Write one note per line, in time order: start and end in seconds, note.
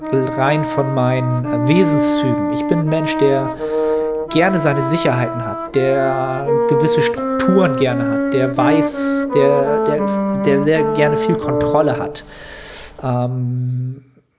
0.00 1.43 D#4
1.43 2.85 D4
2.85 3.56 D#4
3.57 4.27 D#3
4.27 5.69 E4
5.72 6.44 F4
6.45 7.14 A#3
7.14 7.85 C4
7.85 8.55 C#4
8.55 8.91 D4
8.92 9.27 C#4
9.28 9.63 B3
9.63 9.96 A3
9.96 10.68 G3
10.73 11.39 A3
11.39 12.11 D3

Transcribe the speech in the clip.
rein von meinen äh, Wesenszügen. Ich bin ein Mensch, der gerne seine Sicherheiten hat, der gewisse Strukturen gerne hat, der weiß, der, der, der sehr gerne viel Kontrolle hat. Ähm,